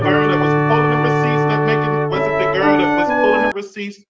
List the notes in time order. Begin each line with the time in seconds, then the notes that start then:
0.00 D3 F#4 A4 D5
2.10 C#4 E4 E5
2.61 D4 F#5
3.06 B3 B4 G#5